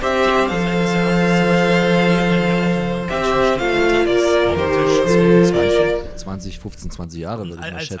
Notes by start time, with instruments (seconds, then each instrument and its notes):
0.00 cello C4, viola G4, violin C5 E5
0.47 cello F3, viola A4, violin F5
3.09 cello C4, viola G4, violin E5
3.57 cello A3, viola F4, violin F5
4.05 cello A#3, violin A#4 D5
4.56 cello D#3, viola G4, violin C5
5.04 cello F3, viola F4, violin A4
5.52 cello A#3, violin A#4 D5